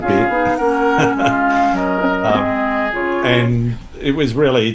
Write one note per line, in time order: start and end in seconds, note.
0.00 0.28 C#4
0.00 0.30 F4
0.00 0.57 G#4
0.00 0.55 F5
0.28 0.57 B3
0.28 0.59 D#4
0.55 1.14 A#3
0.55 2.32 C#4
0.55 1.15 A#4
0.55 1.14 F#5
1.14 1.72 G#3
1.14 1.75 F4
1.14 1.75 F5
1.72 2.30 F#3
1.72 2.33 A#4
1.72 2.92 D#5
2.32 2.91 G#3
2.32 2.91 C4
2.32 3.50 G#4
2.92 3.51 C#3
2.92 3.50 F4
2.92 3.51 C#5